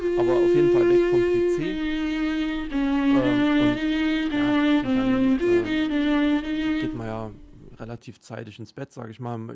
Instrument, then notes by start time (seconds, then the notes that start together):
viola
0.00 F4
1.61 D#4
2.71 C#4
3.23 D4
3.75 D#4
4.31 D4
4.84 C4
5.40 F4
5.64 D#4
5.89 D4
6.42 D#4